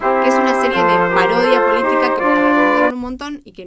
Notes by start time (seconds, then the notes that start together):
0.00 C4 E4 G4 C5
0.72 F3 F4 A4
1.09 G4 A#4
1.43 F4 A4 C5
1.82 D#4 G4
2.19 D4 F4 D5
2.55 B4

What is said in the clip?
que es una serie de parodia política que me la recomendaron un montón y que